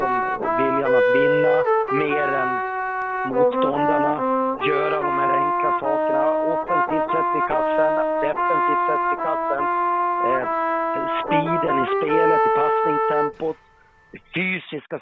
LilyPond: \new Staff \with { instrumentName = "trombone" } { \time 4/4 \tempo 4 = 144 fis'4 e'4 b'2 | a'8 g'8 fis'2. | b8 c'8 d'4 c'4 g'4 | f'2 dis'2 |
f'8 dis'8 f'4 dis'2 | f'2 e'4 f'4~ | f'4 e'2 d'8 e'8 | f'8 g'8 a'2. | }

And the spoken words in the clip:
om eh, viljan att vinna mer än motståndarna. Göra de här enkla sakerna. Offensivt sett vid kassen, defensivt sett vid kassen. Eh, speeden i spelet, i passningstempot, det fysiska